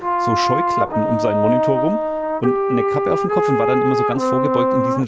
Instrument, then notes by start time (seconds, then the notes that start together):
trombone
0.00 F4
0.91 D#4
2.42 G4
3.28 G#4
4.15 C4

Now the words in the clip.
so Scheuklappen um seinen Monitor rum und eine Kappe auf dem Kopf und war dann immer so ganz vorgebeugt in diesen